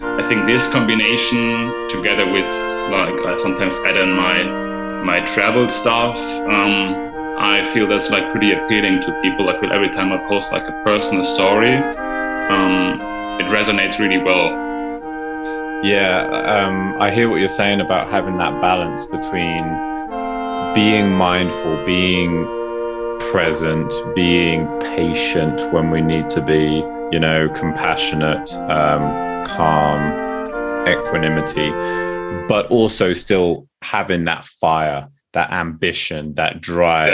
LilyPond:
<<
  \new Staff \with { instrumentName = "flute" } { \time 4/4 \tempo 4 = 59 ais'4 d''4 f''4 d''4 | dis''4 f''2 g''4~ | g''2~ g''8. f''4 dis''16~ | dis''8. f''2 g''4~ g''16~ |
g''4.~ g''16 gis''4 g''4 f''16~ | f''8. dis''4 d''2 f''16~ | f''2. g''4 | f''4 dis''4 d''4 c''4 | }
  \new Staff \with { instrumentName = "oboe" } { \time 4/4 f'4 ais'4 c''4 ais'4~ | ais'4 c''4 ais'2~ | ais'2.~ ais'16 gis'8 g'16~ | g'8. c''4 ais'2~ ais'16~ |
ais'2.~ ais'8. c''16~ | c''4.~ c''16 ais'2~ ais'16~ | ais'1~ | ais'8 a'8 g'4 f'8 g'8 a'4 | }
  \new Staff \with { instrumentName = "clarinet" } { \time 4/4 d'4 f'2. | dis'2 d'4 dis'4~ | dis'2~ dis'8. d'4 dis'16~ | dis'4.~ dis'16 d'4 dis'4~ dis'16~ |
dis'4.~ dis'16 f'4 dis'4 c'16~ | c'8. f'2. d'16~ | d'2. dis'8 d'8 | c'4 ais8 c'8 d'8 dis'8 f'4 | }
  \new Staff \with { instrumentName = "bassoon" } { \time 4/4 ais,4 ais4 a4 ais8 gis8 | g4 gis4 ais4 dis4~ | dis4.~ dis16 dis'4 ais4 c'16~ | c'16 ais8 gis4 ais4 dis4~ dis16~ |
dis4.~ dis16 d'4 dis'4 a16~ | a4.~ a16 ais2~ ais16~ | ais2. dis4 | f4 g8 a8 ais4 f4 | }
>>